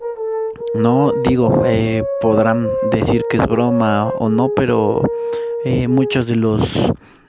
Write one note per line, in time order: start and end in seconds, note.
0.00 0.16 A#4
0.16 0.56 A4
0.57 1.38 A#4
1.40 1.81 C5
1.83 2.61 C#5
2.61 3.01 C5
3.04 3.44 A#4
3.45 3.64 G#4
3.64 4.02 C#5
4.02 4.22 C5
4.22 4.63 G#4
4.63 5.84 A#4
5.84 6.25 G#4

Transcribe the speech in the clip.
No digo, eh, podrán decir que es broma o no, pero eh, muchos de los